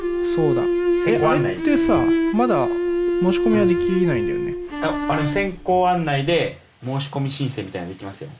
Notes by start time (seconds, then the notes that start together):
0.00 F4
1.58 E4
2.34 F4
4.70 D4